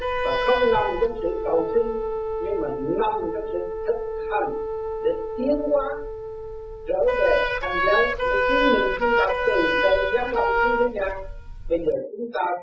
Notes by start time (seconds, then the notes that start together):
0.00 B4
1.07 A4
7.06 B4
7.61 C#5
8.18 B4
9.00 A#4
9.27 B4
10.34 A#4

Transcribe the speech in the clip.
và không nằm trong sự cầu xin, nhưng mà nằm trong sự thực hành để tiến hóa, trở về thành giới, để chứng minh chúng ta từ trên giác lâm xuống thế gian. Bây giờ chúng ta